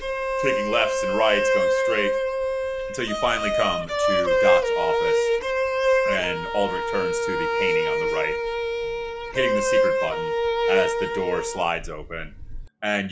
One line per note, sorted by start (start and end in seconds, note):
0.00 3.07 C5
3.07 3.85 D#5
3.89 4.25 D5
4.25 4.62 C5
4.62 5.40 A#4
5.41 6.19 C5
6.22 9.33 A#4
9.34 10.10 C5
10.10 11.66 A#4